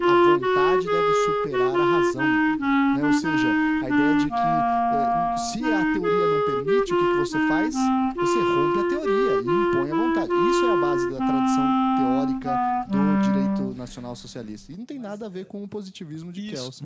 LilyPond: \new Staff \with { instrumentName = "clarinet" } { \time 4/4 \tempo 4 = 140 f'4 fis'4 gis'4. fis'8 | f'4 dis'4 cis'4 d'8 dis'8~ | dis'4 d'4 ais2~ | ais4 dis'4 gis'4. g'8 |
f'4 dis'4 c'4 f'4~ | f'4 g'4 f'4 e'4 | f'2 c'2~ | c'4 b4 g2 | }